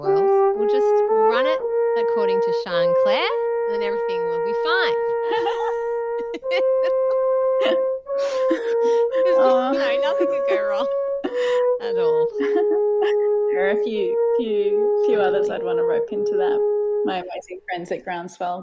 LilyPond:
\new Staff \with { instrumentName = "horn" } { \time 4/4 \tempo 4 = 112 g'4 gis'4 a'8 c''8 ais'4~ | ais'4 c''4 ais'2~ | ais'1 | c''2. cis''8 c''8 |
ais'4 c''4 cis''2~ | cis''4 b'4 ais'4 gis'4~ | gis'2 ais'4 gis'4~ | gis'4 ais'4 gis'2 | }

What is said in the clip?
world. We'll just we'll run it according to Sian Claire, and then everything will be fine. uh, you know, nothing could go wrong at all. There are a few, few, few totally. others I'd want to rope into that my amazing friends at Groundswell.